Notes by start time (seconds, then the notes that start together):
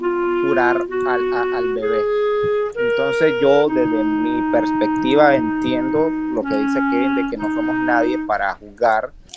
0.00 F4
0.87 F#4
1.79 G#4
2.74 A#4
3.66 D#4
6.40 C#4
7.36 D#4